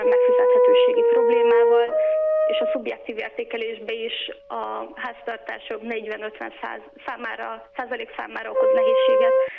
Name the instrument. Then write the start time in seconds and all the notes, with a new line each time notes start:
horn
0.00 B4
0.93 A#4
1.88 D#5
2.82 C#5
8.53 C5